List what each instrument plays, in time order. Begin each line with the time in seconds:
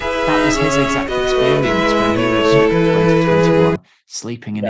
0.00 cello E4, viola G#4, violin B4 E5
0.27 cello D#4
0.53 cello C#4, violin C#5
1.07 cello B3, viola F#4, violin B4 D#5
1.34 cello A3
1.62 cello G#3, viola E4, violin E5
2.15 cello A3, violin C#5
2.43 violin A4
2.70 cello E3, violin B4
3.25 violin G#4